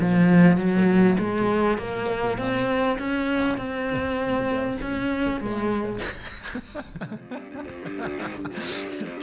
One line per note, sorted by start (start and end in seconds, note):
0.00 0.56 F3
0.56 1.16 F#3
1.19 1.78 G#3
1.78 2.38 A#3
2.38 2.98 C4
2.98 3.57 C#4
3.57 4.77 C4
4.81 5.40 C#4
5.40 6.00 G#3